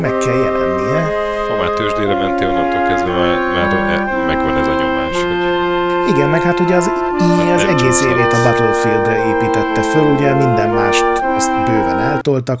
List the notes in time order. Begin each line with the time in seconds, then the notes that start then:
0.00 C4 G4 C5 D#5
1.01 G#3 G#4
2.05 C#4 F4 F5
2.53 G#4
3.06 C4 C#5 G5
3.58 G3
4.06 C4 E4 C5
5.10 F3 F4 A5
6.13 F4
6.63 E4
7.11 D4 D5
7.65 C4
8.15 A#3 G5
9.16 E4 C5
9.68 A3
10.19 F4 F5
10.69 A#3 D5 G5
11.21 C4 E4 C5
11.73 A#4